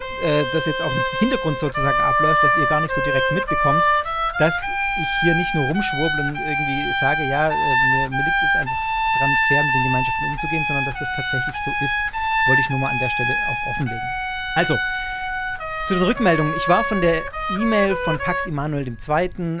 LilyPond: \new Staff \with { instrumentName = "oboe" } { \time 4/4 \tempo 4 = 104 c''2. d''4~ | d''4 c''4 d''4 e''8 f''8 | g''2 fis''4 g''4~ | g''4 a''4 g''4 a''4~ |
a''2 gis''4 fis''4 | gis''4 a''4 gis''2 | fis''2. dis''4 | cis''2 dis''8 cis''8 b'8 cis''8 | }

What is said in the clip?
äh, das jetzt auch im Hintergrund sozusagen abläuft, was ihr gar nicht so direkt mitbekommt, dass ich hier nicht nur rumschwurbeln irgendwie sage, ja, äh, mir, mir liegt es einfach dran, fair mit den Gemeinschaften umzugehen, sondern dass das tatsächlich so ist, wollte ich nur mal an der Stelle auch offenlegen. Also, zu den Rückmeldungen. Ich war von der E-Mail von Pax Immanuel II.